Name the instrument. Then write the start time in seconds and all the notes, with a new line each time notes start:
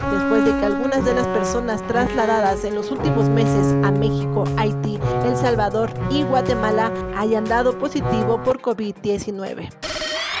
double bass
0.00 C#4
0.98 F#3
1.97 G#3
3.02 C#3
5.02 B2
6.00 F#3
8.00 B2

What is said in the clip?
después de que algunas de las personas trasladadas en los últimos meses a México, Haití, El Salvador y Guatemala hayan dado positivo por COVID-19.